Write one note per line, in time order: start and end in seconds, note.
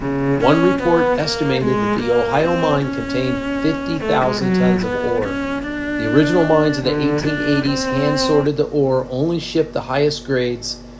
0.00 0.40 C#3
0.40 0.79 C#4
0.79 1.20 B3
1.20 1.61 A#3
1.61 1.99 G#3
1.99 2.39 A#3
2.41 2.81 C4
2.82 4.01 C#4
4.01 4.21 A3
4.23 4.41 G#3
4.41 4.81 F#3
4.82 5.22 B3
5.23 5.62 C#4
5.62 6.83 D4
6.83 7.23 D3
7.25 7.65 D4
7.66 8.46 C4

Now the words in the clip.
One report estimated that the Ohio mine contained 50,000 tons of ore. The original mines of the 1880s hand sorted the ore, only shipped the highest grades